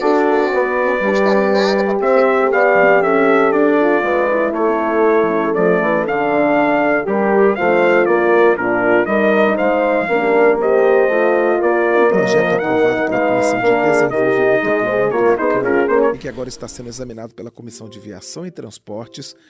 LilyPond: <<
  \new Staff \with { instrumentName = "trumpet" } { \time 4/4 \tempo 4 = 119 d''1 | e''4 f''4 e''4 d''4~ | d''4 cis''2 d''4 | f''2 g'4 f''4 |
d''4 ais'4 dis''4 f''4~ | f''4 dis''2 d''4 | dis''4 fis''4 f''2 | dis''2 cis''8 c''8 ais'8 c''16 cis''16 | }
  \new Staff \with { instrumentName = "horn" } { \time 4/4 a'4 b'2. | c''4 d''4 a'2 | b'4 a'2.~ | a'2 ais'4 c''4 |
ais'4 f'4 ais'4 c''4 | ais'4 c''2 ais'4~ | ais'2 b'4 ais'8 gis'8 | g'4 gis'8 c''8 ais'8 gis'4. | }
  \new Staff \with { instrumentName = "horn" } { \time 4/4 fis'2 g'2~ | g'2.~ g'8 f'8~ | f'8 e'2~ e'8 a4 | d'2 g'4 f'4~ |
f'4 d'4 dis'2 | d'4 g'4 f'2 | ais4 dis'2 d'4 | dis'4. gis'8 f'8 dis'8 f'8 cis'8 | }
  \new Staff \with { instrumentName = "bassoon" } { \time 4/4 d'4 b4 g2 | c'4 b4 cis'4 d'4 | gis4 a2 f8 e8 | d2 g4 a4 |
ais4 ais,4 g4 gis4 | ais2 a4 ais4 | fis8 f8 dis4 gis4 ais4 | dis4 gis4 ais8 b8 cis'8 ais8 | }
>>